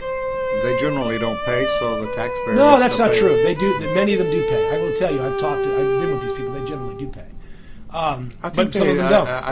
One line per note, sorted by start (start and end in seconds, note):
0.00 1.00 C5
1.00 2.02 D5
2.03 3.04 B4
3.04 3.55 A4
3.55 3.81 B4
3.82 4.07 C5
4.08 5.06 A4
5.06 7.09 G4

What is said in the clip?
they generally don't pay, so the taxpayer. No, that's not pay. true. They do. that Many of them do pay. I will tell you. I've talked. To, I've been with these people. They generally do pay. Um, I but think some they, of them I.